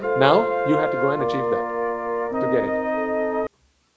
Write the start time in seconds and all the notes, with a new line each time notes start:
0.00 A3 F4 C5 F5
1.16 A#3 A#4 D5
2.30 C4 D#4 D#5
2.93 A4